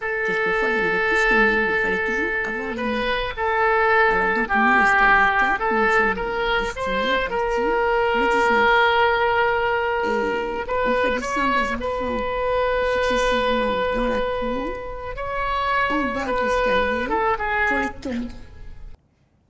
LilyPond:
\new Staff \with { instrumentName = "oboe" } { \time 4/4 \tempo 4 = 107 a'1~ | a'4 b'4 a'2 | g'2 a'4 ais'4 | c''4 ais'2.~ |
ais'2. b'4 | cis''4 b'2.~ | b'2. cis''4~ | cis''4 b'4. a'8 gis'4 | }